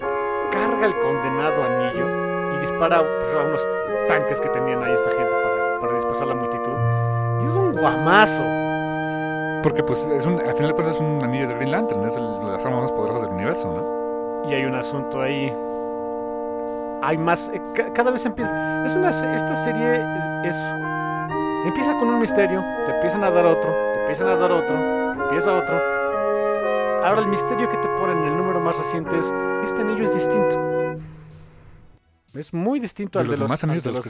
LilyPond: <<
  \new Staff \with { instrumentName = "trumpet" } { \time 4/4 \tempo 4 = 62 cis''2. dis''4~ | dis''4 f''4 d''2 | g''2 f''2~ | f''1~ |
f''2. g''4~ | g''2 ais''4 gis''4~ | gis''4 fis''4 f''4 dis''4 | cis''2 ais'4 b'4 | }
  \new Staff \with { instrumentName = "horn" } { \time 4/4 gis'4 ais'8 c''8 cis''2 | c''8 ais'8 c''4 ais'2~ | ais'1~ | ais'1~ |
ais'1~ | ais'2. dis''4 | c''4 ais'4 gis'8 cis''4 c''8 | gis'2 fis'2 | }
  \new Staff \with { instrumentName = "trombone" } { \time 4/4 f'4. fis'8 gis'4 ais'4 | gis'8 fis'8 f'2. | dis'2 d'2~ | d'1~ |
d'2. dis'4~ | dis'4. f'8 g'8 f'8 dis'4~ | dis'4 cis'8 dis'8 f'16 fis'16 gis'4 fis'8 | f'2 cis'4 b4 | }
  \new Staff \with { instrumentName = "tuba" } { \time 4/4 cis'8 c'8 ais4 f4 fis4 | gis4 a4 ais4 ais,4 | dis2 ais2~ | ais1~ |
ais2. dis4~ | dis2 dis'8 d'8 c'8 ais8 | gis4 ais8 c'8 cis'4 gis4 | cis2 fis4 dis4 | }
>>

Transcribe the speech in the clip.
Carga el condenado anillo y dispara pues, a unos tanques que tenían ahí esta gente para, para dispersar la multitud. Y es un guamazo. Porque, pues, es un, al final de cuentas es un anillo de Green Lantern. Es de las armas más poderosas del universo, ¿no? Y hay un asunto ahí. Hay más. eh, ca- cada vez empieza. Es una. Esta serie es. Empieza con un misterio. Te empiezan a dar otro. Te empiezan a dar otro. Empieza otro. Ahora el misterio que te ponen en el número más reciente es. Este anillo es distinto. Es muy distinto ¿De al los de los, demás anillos de de los los que